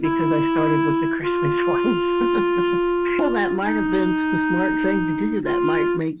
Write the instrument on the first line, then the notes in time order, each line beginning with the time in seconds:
clarinet
0.00 E4
1.21 F4
3.61 D#4
5.42 F4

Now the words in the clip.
because I started with the Christmas ones. Well, that might have been the smart thing to do. That might make